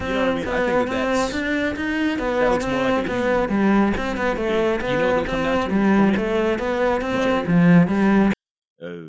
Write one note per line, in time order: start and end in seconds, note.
0.00 0.42 C4
0.45 0.87 B3
0.87 1.31 C4
1.31 1.75 D4
1.76 2.19 D#4
2.19 2.61 B3
2.61 3.04 C4
3.07 3.49 B3
3.49 3.92 G3
3.97 4.16 C4
4.16 4.36 B3
4.36 4.80 A3
4.81 5.24 B3
5.26 5.69 C4
5.69 6.13 G3
6.17 6.58 A3
6.58 7.01 B3
7.01 7.45 C4
7.46 7.87 F3
7.87 8.31 G3